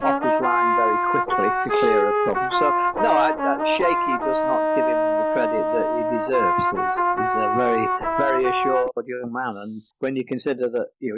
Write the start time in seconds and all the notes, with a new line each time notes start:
0.00 C#4
0.21 D#4
0.42 F4
1.29 F#4
1.69 G#4
2.34 F#4
2.51 F4
2.98 D#4
3.37 C#4
3.58 D#4
3.81 F4
4.20 D#4
6.32 F4
6.76 F#4
6.96 F4
7.16 F#4
8.02 E4
8.43 F#4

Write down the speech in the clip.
off his line very quickly to clear a problem. So no, I, uh, Shaky does not give him the credit that he deserves. He's, he's a very, very assured young man, and when you consider that you know